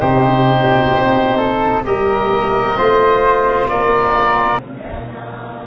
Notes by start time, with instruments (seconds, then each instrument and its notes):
0.00 tuba C3, trombone D#4, flute G4, oboe C5
0.93 tuba C4
1.37 flute A4
1.84 tuba G3, trombone G4, flute A#4, oboe D#5
2.76 tuba A3, trombone F4, flute C5
3.68 tuba A#3, flute A#4, oboe D5